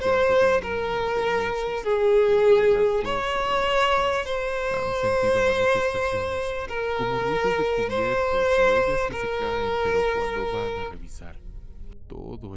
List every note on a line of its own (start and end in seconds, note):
0.00 0.61 C5
0.62 1.83 A#4
1.83 3.04 G#4
3.04 4.25 C#5
4.25 6.67 C5
6.68 7.89 A#4
7.89 9.10 C5
9.11 10.93 A#4